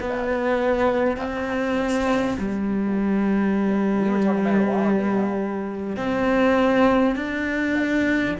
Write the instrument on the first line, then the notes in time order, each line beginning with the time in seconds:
cello
0.00 B3
1.16 C4
2.38 G3
5.96 C4
7.15 D4